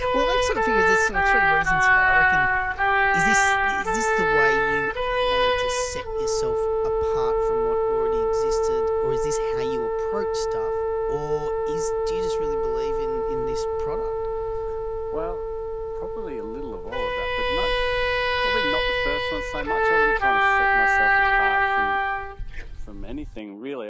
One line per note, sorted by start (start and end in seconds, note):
0.00 0.55 B4
0.55 1.10 A4
1.13 1.65 G4
1.65 2.74 F#4
2.77 3.84 G4
3.84 4.93 A4
4.95 6.04 B4
6.04 16.91 A4
16.91 19.64 B4
19.66 20.20 A4
20.20 22.38 G4